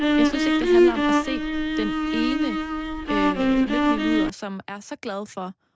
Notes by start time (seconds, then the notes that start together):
0.00 D4
0.33 D#4
0.63 F4
0.95 D4
1.23 D#4
3.07 D4
3.34 C4
3.69 D4
3.97 D#4